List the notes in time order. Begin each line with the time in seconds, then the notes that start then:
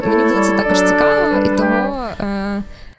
0.00 A3 E4 A4 C#5
0.33 G3
0.63 F#3 D4 D5
0.98 D3
1.29 G3 B4
1.59 G4